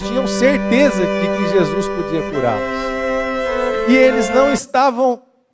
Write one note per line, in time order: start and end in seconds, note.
0.00 2.29 G3
0.00 3.46 G4
0.00 2.32 B4
0.00 2.32 D5
2.32 3.44 C4
2.32 4.58 C5
2.32 4.05 E5
3.44 3.73 B3
3.44 4.58 A4
3.76 4.58 A3
4.06 4.58 F5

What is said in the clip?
tinham certeza de que Jesus podia curá-los. E eles não estavam